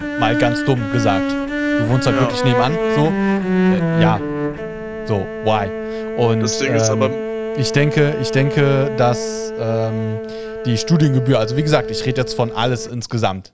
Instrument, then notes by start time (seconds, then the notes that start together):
cello
0.00 D4
0.78 C#4
1.48 D4
1.92 C#4
2.30 B3
2.67 A3
3.06 G3
3.41 F#3
3.77 E3
4.17 D3
4.56 A3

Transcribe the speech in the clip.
Mal ganz dumm gesagt. Du wohnst halt Ja. wirklich nebenan. So, äh, ja. So, why? Und Das Ding ist ähm, aber, ich denke, ich denke, dass ähm, die Studiengebühr, also wie gesagt, ich rede jetzt von alles insgesamt.